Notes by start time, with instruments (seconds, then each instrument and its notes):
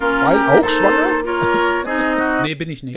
0.00 bassoon A#3, clarinet C#4, oboe F4, flute A#4
0.32 oboe G4
0.61 clarinet D#4, oboe A4, flute C5
1.23 clarinet F4, oboe A#4, flute C#5
1.84 bassoon C4, clarinet D#4, oboe G#4, flute D#5
2.18 oboe F#4